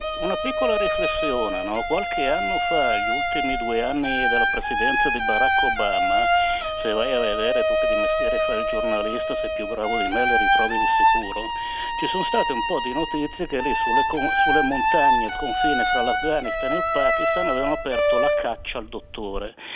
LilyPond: \new Staff \with { instrumentName = "violin" } { \time 4/4 \tempo 4 = 104 dis''2. f''4~ | f''2. g''4 | gis''4 g''4 f''4. dis''8~ | dis''1~ |
dis''4 f''8 g''4 a''4 ais''8~ | ais''2.~ ais''8 a''8~ | a''8 g''4 a''4 fis''4.~ | fis''8 e''2~ e''8 d''4 | }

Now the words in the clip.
una piccola riflessione, no? qualche anno fa, gli ultimi due anni della presidenza di Barack Obama, se vai a vedere tu che di mestiere fai il giornalista, sei più bravo di me, le ritrovi di sicuro, ci sono state un po' di notizie che lì sulle, sulle montagne, al confine fra l'Afghanistan e il Pakistan, avevano aperto la caccia al dottore,